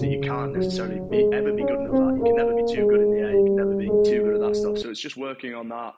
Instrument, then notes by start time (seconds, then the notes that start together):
tuba
0.00 C#3
0.54 F#3
1.10 G#3
1.59 C#4
1.91 C4
2.20 A#3
2.75 G#3
3.30 G3
3.87 G#3